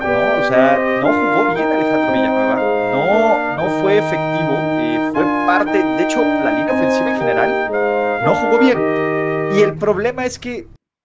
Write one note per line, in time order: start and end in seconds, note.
0.00 0.52 B3
0.00 1.06 G4
0.00 0.52 D5
0.00 0.51 G5
0.52 1.00 C4
0.52 1.02 C5
0.52 1.04 D#5
1.00 1.51 D4
1.00 2.05 A#4
1.00 1.55 F5
1.06 1.55 F4
1.55 2.06 D#4
1.55 3.08 D#4
1.55 2.56 G5
2.05 2.59 C4
2.05 3.07 C5
2.56 3.10 G#3
2.56 3.57 F5
3.07 3.61 A#3
3.07 3.60 D4
3.07 6.66 A#4
3.57 4.61 D#3
3.57 5.13 D#4
3.57 5.11 G5
4.61 5.13 D#4
5.13 5.65 D4
5.13 5.65 F4
5.13 5.64 G#5
5.65 6.16 D#4
5.65 8.22 D#4
5.65 6.67 G5
6.16 6.67 D4
6.66 7.20 C4
6.66 7.16 C5
6.66 7.18 G#5
7.16 7.67 A#3
7.16 7.67 G4
7.16 7.71 G5
7.67 8.18 G#3
7.67 8.21 C5
7.67 8.73 F5
8.20 8.71 A#3
8.20 8.73 D4
8.20 9.75 A#4
8.71 9.74 D#3
8.71 9.76 G4
8.71 9.75 D#5